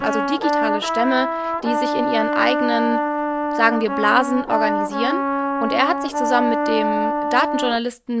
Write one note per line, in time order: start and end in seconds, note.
0.00 0.41 C#4
0.42 0.82 D4
0.82 1.63 E4
1.65 3.86 D4
3.86 4.47 C#4
4.49 4.90 D4
4.90 6.11 C#4
6.11 7.75 D4